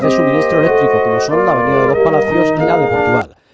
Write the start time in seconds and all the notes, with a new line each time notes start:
0.00 C4 G4 C5 D#5
0.32 A#3
0.65 A3 F#4
1.29 A#3 F4 A#4 D5
1.65 G#3
1.94 G3 A#3 D#5
2.29 D#3 D#4
2.58 A#3 G#4 F5
2.92 D4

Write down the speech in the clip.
de suministro eléctrico, como son la Avenida de los Palacios y la de Portugal.